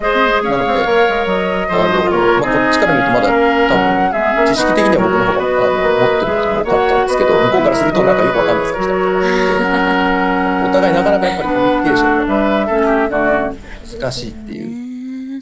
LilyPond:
<<
  \new Staff \with { instrumentName = "flute" } { \time 4/4 \tempo 4 = 142 dis''4 f''2 dis''4~ | dis''4 cis''8. dis''4 f''4~ f''16~ | f''8. fis''4 e''4 dis''4 cis''16~ | cis''8. dis''2 e''4 fis''16~ |
fis''8. dis''4 e''4 dis''4 cis''16~ | cis''2~ cis''8. fis''4~ fis''16~ | fis''1~ | fis''4 e''2 d''4 | }
  \new Staff \with { instrumentName = "oboe" } { \time 4/4 c''4 cis''2. | c''4 ais'8. gis'2 ais'16~ | ais'4.~ ais'16 gis'4 fis'8 gis'8 ais'16~ | ais'8. b'2. cis''16~ |
cis''8. b'4. ais'8 b'4~ b'16~ | b'8. ais'2.~ ais'16~ | ais'2. b'4 | fis'4 b'4 a'8 g'8 fis'4 | }
  \new Staff \with { instrumentName = "clarinet" } { \time 4/4 gis'2 ais'2 | a'8 fis'16 f'4 dis'4 cis'4~ cis'16~ | cis'4.~ cis'16 b8 cis'8 dis'8 e'8 fis'16~ | fis'2~ fis'8. gis'4 fis'16~ |
fis'4.~ fis'16 e'4 fis'4 gis'16~ | gis'8. fis'2 cis'4~ cis'16~ | cis'2. d'4~ | d'2 cis'4 a4 | }
  \new Staff \with { instrumentName = "bassoon" } { \time 4/4 gis4 cis'8 c'8 ais8 gis8 fis4 | f4 ais8. c'4 cis'4 ais16~ | ais8. fis4 gis8 ais8 b4 fis16~ | fis8. b4 ais4 gis4 ais16~ |
ais8. b8 ais8 gis4 fis4 e16~ | e8. fis2.~ fis16~ | fis2. b4 | a4 g4 a4 d4 | }
>>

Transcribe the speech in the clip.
うんうんうんうんなのであのまあ、こっちから見るとまだ多分知識的には僕の方があの持ってることも多かったんですけど向こうからするとなんかよくわかんないやつが来たみたい。になってて、お互いなかなかやっぱりコミュニケーションが難しいっていう。